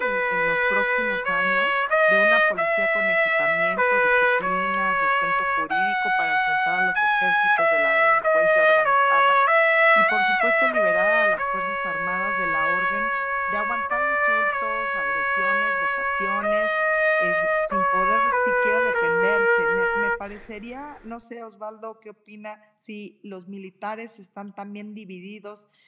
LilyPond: \new Staff \with { instrumentName = "trumpet" } { \time 4/4 \tempo 4 = 95 b'2 cis''4 dis''4 | e''2 b'4 cis''4~ | cis''4 fis''2 gis''4 | e''4 dis''4 cis''4 e''4 |
fis''8 e''8 dis''4 cis''2~ | cis''2 d''4 cis''4~ | cis''2 dis''2 | cis''4 b'4 ais'2 | }